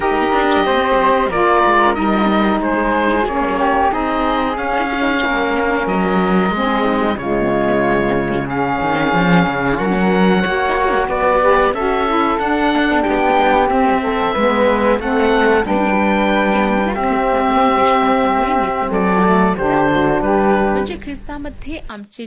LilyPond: <<
  \new Staff \with { instrumentName = "oboe" } { \time 4/4 \tempo 4 = 92 dis''2 d''4 dis''4 | c''4 cis''4 dis''4 f''4~ | f''4 dis''2 cis''4~ | cis''4 f''2 fis''4~ |
fis''4 d''4 e''4 fis''4 | g''4 e''2 fis''4 | g''2 e''2~ | e''4 d''4 c''4 b'4 | }
  \new Staff \with { instrumentName = "flute" } { \time 4/4 ais'4 c''4 ais'2 | gis'4. g'8 gis'2 | ais'2 gis'8 dis'8 f'4~ | f'4 gis'2 ais'4 |
cis''4 b'4 a'2 | g'4. a'8 b'4 a'4 | b'2 g'2~ | g'4 a'4 g'8 fis'8 g'4 | }
  \new Staff \with { instrumentName = "saxophone" } { \time 4/4 g'2 f'4 dis'4~ | dis'4 cis'4 dis'4 cis'4~ | cis'2 c'4 gis4~ | gis4 cis'2. |
fis'4. g'8 fis'8 e'8 d'4~ | d'4 c'4 b4 c'4 | d'2 c'2~ | c'4. a8 d'2 | }
  \new Staff \with { instrumentName = "cello" } { \time 4/4 dis'8 d'8 c'4 ais8 gis8 g4 | gis4 ais4 c'4 cis'4 | ais4 fis4 gis4 cis4~ | cis4. dis8 f8 cis8 fis4 |
ais4 b4 cis'4 d'4 | b4 c'4 gis4 a4 | g2 c'2~ | c'4 fis4 d4 g4 | }
>>